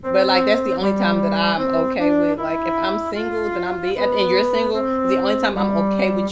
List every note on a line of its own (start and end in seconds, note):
0.03 0.80 C4
0.80 1.56 G3
1.56 1.96 C4
1.98 2.37 D4
2.37 3.14 E4
3.14 3.93 F4
3.95 4.72 B3
4.72 5.51 C4
5.54 6.31 G3